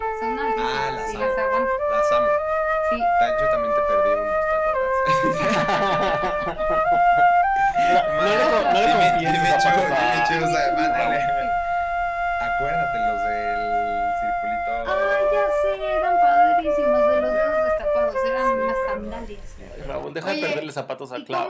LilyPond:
\new Staff \with { instrumentName = "flute" } { \time 4/4 \tempo 4 = 101 a'2 c''4 d''4 | dis''4 f''8 dis''8 d''4 dis''4 | c''4 d''2 dis''8 f''8~ | f''8 g''8 f''8 dis''4 f''4 g''8~ |
g''8 gis''4 f''2~ f''8~ | f''1~ | f''4 d''4. dis''8 f''4 | d''4 dis''4 d''8 c''4. | }